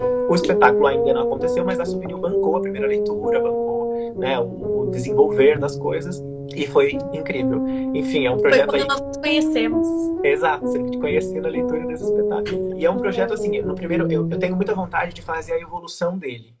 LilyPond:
\new Staff \with { instrumentName = "tuba" } { \time 4/4 \tempo 4 = 130 b4 gis4 ais4 b4 | fis4 g4 gis4 ais4~ | ais4 fis4 gis8 fis8 gis4 | cis2. cis'4 |
c'2 gis4 cis'4 | dis'4 e'4 fis'4 b4 | fis4 b4 gis4 fis4 | b8 ais8 gis8 fis8 e4 fis4 | }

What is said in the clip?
O espetáculo ainda não aconteceu, mas a Souvenir bancou a primeira leitura, bancou né, o, o desenvolver das coisas, e foi incrível. Enfim, é um Foi projeto quando aí nós nos conhecemos. Exato, sempre te conheci na leitura desse espetáculo. E é um projeto assim, no primeiro, eu, eu tenho muita vontade de fazer a evolução dele.